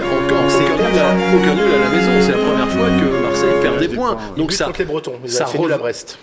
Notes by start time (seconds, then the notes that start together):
0.00 C#3 C#4 F4 C#5
0.77 F#3 A#4 D#5
1.18 F5
1.38 F#5
1.54 G#3 G#4 F5
1.93 F#3
2.32 G#3 C4 D#5
2.70 F#2 F#4
3.10 C#3 G#3 F4 C#5